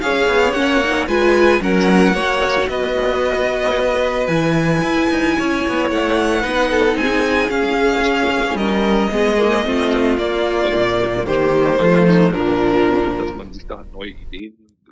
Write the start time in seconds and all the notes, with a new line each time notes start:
0.00 C#4 G#4 C#5 F5
0.27 B3
0.52 A#3 C#4 F#5
0.83 D#4
1.07 G#3 F4 B4 G#5
1.60 F#3 C#4 A#4 F#5
2.13 A#3 F#4 C#5
2.68 B3 B4 D#5
4.27 E3 E4 G#5
4.82 E4
5.09 D#4
5.37 C#4 C#5
5.67 B3
5.90 A3 F#5
6.41 B3 D#4 B4
6.70 A4
6.94 C4 G#5
7.01 G#4
7.48 C#4 F5
8.54 G3 A#4 D#5
9.11 G#3 B3 G#4
9.37 A#3
9.64 A3 C4 F4
10.17 A#3 D5
10.74 A#2
11.26 D#3 G4 C5
11.79 F3 A3 F4
12.06 D#4
12.32 A#2 F3 D4 A#4